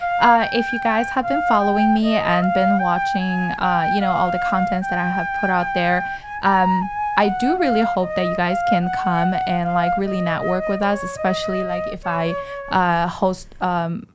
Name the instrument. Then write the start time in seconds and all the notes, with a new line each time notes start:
flute
0.00 F5
0.38 G5
1.21 F5
1.59 G5
2.02 D#5
2.41 F5
2.79 G5
3.18 G#5
3.60 G5
4.00 F5
4.80 G5
6.21 G#5
6.41 A#5
6.81 G#5
7.20 F#5
7.57 F5
7.99 D#5
8.41 F5
8.80 F#5
9.62 F5
10.03 D#5
10.80 C#5
11.16 D#5
12.03 C#5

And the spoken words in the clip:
uh, if you guys have been following me and been watching, uh, you know, all the contents that I have put out there, um, I do really hope that you guys can come and like really network with us, especially like if I uh, host. Um,